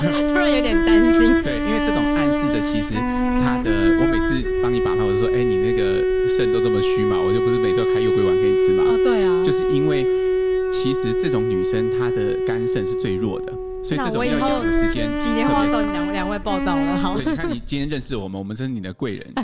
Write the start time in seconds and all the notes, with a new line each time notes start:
0.00 D4
0.70 E4
1.43 D4
2.93 B3
3.65 E4
4.43 F#4
14.23 D4
14.60 E4
14.95 D4
16.48 C#4